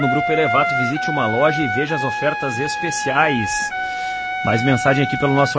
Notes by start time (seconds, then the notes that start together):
0.00 F5
0.94 F#5
1.87 G#5
3.70 F#5